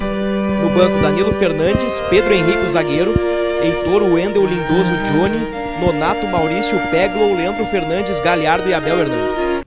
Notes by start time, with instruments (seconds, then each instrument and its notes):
0.00 cello G3, viola G4, violin B4 D5
1.65 cello C4, violin C5 D#5
1.93 cello A#3
2.17 cello A3, viola F4, violin F5
2.72 cello A#3, violin A#4 D5
4.38 cello D#3, viola D#4, violin G5
4.69 cello F3
4.99 cello G3
5.25 cello D#3
5.51 cello A#3, viola D4, violin F5
7.96 viola A#4, violin D5
8.51 cello D#4, violin D#5 F#5
8.80 viola G#4, violin F5
9.04 viola F#4, violin A#4 D#5
9.35 cello C#4, viola F4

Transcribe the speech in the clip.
isso aí. No banco, Danilo Fernandes, Pedro Henrique, o zagueiro, Heitor, Wendel, Lindoso, Johnny, Nonato, Maurício, Peglo, Leandro Fernandes, Galhardo e Abel Hernandes.